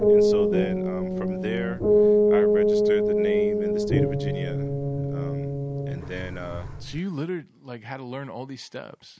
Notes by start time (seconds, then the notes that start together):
0.00 G#3
0.51 F#3
1.82 G#3
3.92 C#3